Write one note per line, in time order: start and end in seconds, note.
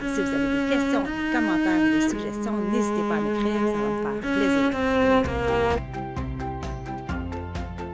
0.00 1.05 C#4
1.05 2.10 D#4
2.11 4.22 G#3
4.22 4.72 C#4
4.72 5.24 C4
5.25 5.78 A#3